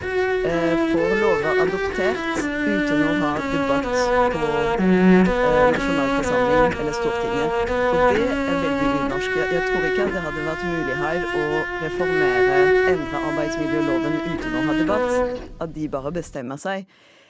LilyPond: \new Staff \with { instrumentName = "cello" } { \time 4/4 \tempo 4 = 125 fis'4 e'4 a'4 fis'8 g'8 | fis'8 e'8 d'2 cis'4 | b4 ais4 fis4 b4 | cis'4 b4 ais2 |
b4 cis'2 fis'4~ | fis'4 f'2.~ | f'4 fis'2 e'4~ | e'2 dis'4 b4 | }